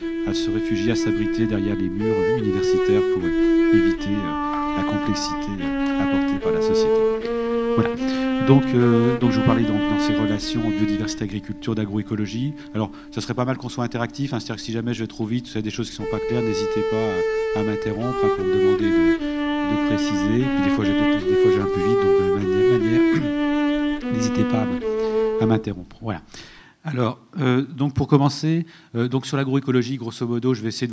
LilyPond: \new Staff \with { instrumentName = "viola" } { \time 4/4 \tempo 4 = 75 e'2~ e'8 a'8 fis'4 | e'4 d'2 cis'4 | a4 ais4 c'4 ais8 c'8 | d'4 dis'4 d'2~ |
d'1 | a'2~ a'8 g'8 fis'8 e'8 | d'4. cis'8 d'8 fis'8 g'4 | fis'8 e'8 d'4 b4 a4 | }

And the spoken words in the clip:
à se réfugier, à s'abriter derrière les murs universitaires pour éviter euh, la complexité euh, apportée par la société. Voilà. Donc, euh, donc je vous parlais donc dans ces relations biodiversité, agriculture, d'agroécologie. Alors, ça serait pas mal qu'on soit interactif. Hein, C'est-à-dire que si jamais je vais trop vite, c'est des choses qui sont pas claires, n'hésitez pas à, m'interrompre hein, pour me demander de, de préciser. Puis des fois, j'ai peut-être des fois j'ai un peu vite, donc de la manière n'hésitez pas à m'interrompre. Voilà. Alors, euh, donc pour commencer, euh, donc sur l'agroécologie, grosso modo, je vais essayer de